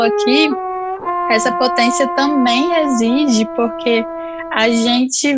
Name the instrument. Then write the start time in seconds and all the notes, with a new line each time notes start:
trombone
0.00 G#4
0.50 F#4
1.04 F4
3.03 E4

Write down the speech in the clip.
aqui, essa potência também reside porque a gente